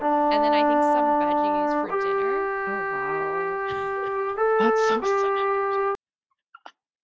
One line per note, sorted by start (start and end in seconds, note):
0.00 1.88 D4
1.90 4.37 G4
4.37 4.99 A4
5.01 5.95 G4